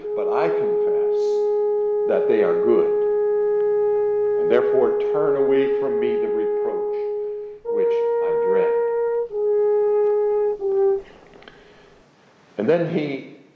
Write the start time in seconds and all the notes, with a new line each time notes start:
0.00 G#4
7.64 A#4
9.30 G#4
10.59 G4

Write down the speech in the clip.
But I confess that they are good. And therefore, turn away from me the reproach which I dread. And then he